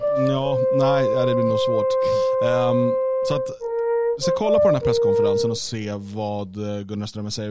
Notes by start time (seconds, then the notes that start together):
0.00 D5
0.42 C5
3.60 A#4
4.21 C5
4.43 D5
4.81 A#4